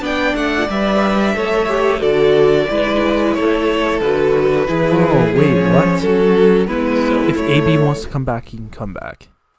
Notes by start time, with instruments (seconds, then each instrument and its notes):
0.00 cello B3, viola D4, violin D5 G5
0.35 cello A3, violin F#5
0.69 cello G3, viola B4, violin E5
1.33 cello A3, viola A4, violin C#5
1.68 viola G4
1.99 cello D3, viola F#4, violin A4 D5
2.69 cello G#3, viola E4, violin B4
3.33 cello A3, violin A4 C#5
4.00 cello D3, viola F#4, violin B4
4.67 cello E3, viola E4, violin G#4
5.33 cello F3, viola C#4, violin C#5
6.00 cello F#3, violin F#4 A4
6.66 cello G#3, viola B3, violin E4 B4
7.34 viola A3, cello A3, violin C#5